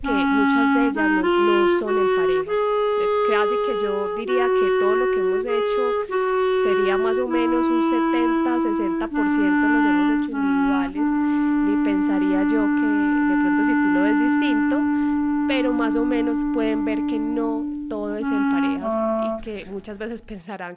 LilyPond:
\new Staff \with { instrumentName = "clarinet" } { \time 4/4 \tempo 4 = 99 cis'4. dis'8 f'4 fis'4 | gis'2. fis'4~ | fis'4 gis'4 fis'2 | e'2. d'4~ |
d'4 cis'4 d'2~ | d'1~ | d'1~ | d'2 cis'4 a4 | }